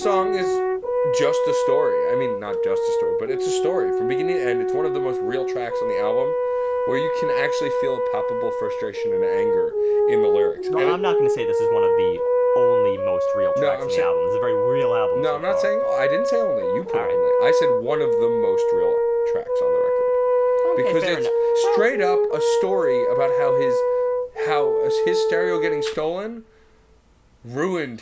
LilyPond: \new Staff \with { instrumentName = "horn" } { \time 4/4 \tempo 4 = 74 fis'4 b'2 ais'4 | fis'2. b'4~ | b'2. ais'4 | gis'4 fis'8 gis'8 ais'4 b'4 |
cis''4 b'2 cis''4~ | cis''8 b'16 ais'16 b'4 ais'2 | b'2 ais'4 gis'8 ais'8 | b'2 a'2 | }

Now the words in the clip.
song is just a story. I mean, not just a story, but it's a story from beginning to end. It's one of the most real tracks on the album where you can actually feel a palpable frustration and anger in the lyrics. no, And I'm not going to say this is one of the only most real No, tracks I'm on the saying- album. It's a very real album. No, so I'm not far. saying. I didn't say only. You put All right. only. I said one of the most real tracks on the record Okay, because it's enough. Well, straight up a story about how his how his stereo getting stolen ruined